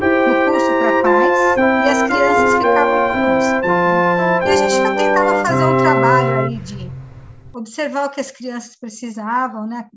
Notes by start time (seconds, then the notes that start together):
0.00 E4 G4 C5 G5
0.52 A#5
1.02 F4 A5
1.56 C4 E4 G5
1.85 A#4
2.09 C#4 F4 G#4 F5
2.37 C4
2.61 A#3 C#5 G5
3.12 C4 E4 C5
3.62 F3 F4 A5
4.17 E4
4.40 G3 D4 G5
4.70 C4
4.93 D4 B4
5.21 F5
5.46 C3 C4 G4 E5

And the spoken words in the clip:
no curso para pais e as crianças ficavam conosco. Né? E a gente tentava fazer um trabalho aí de observar o que as crianças precisavam, né?